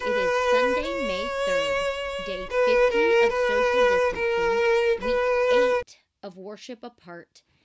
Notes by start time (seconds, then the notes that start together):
0.00 B4
0.82 C#5
2.50 B4
2.90 A#4
3.29 B4
4.14 A#4
5.01 B4